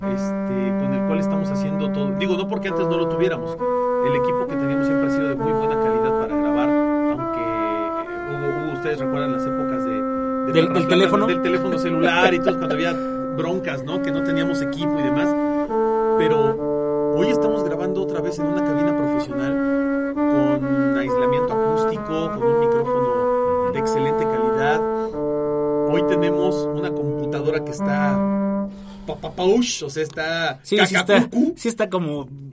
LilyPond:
\new Staff \with { instrumentName = "bassoon" } { \time 4/4 \tempo 4 = 67 g2. e4 | b4 cis'4 a4 d'4 | e'4 f'4 c'2~ | c'2.~ c'8 cis'8~ |
cis'8 d'4 a4 d4.~ | d8 d'4 cis'4 d'8 cis'8 b8 | a8 gis8 ais8 b4 a4. | d2. g4 | }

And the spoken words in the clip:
este, con el cual estamos haciendo todo. Digo, no porque antes no lo tuviéramos. El equipo que teníamos siempre ha sido de muy buena calidad para grabar, aunque eh, hubo, hubo, ustedes recuerdan las épocas de, de ¿Del- teléfono? del teléfono celular y todo, cuando había broncas, ¿no? Que no teníamos equipo y demás. Pero hoy estamos grabando otra vez en una cabina profesional con aislamiento acústico, con un micrófono de excelente calidad. Hoy tenemos una computadora que está papapaush, o sea, está Sí, sí está, sí está como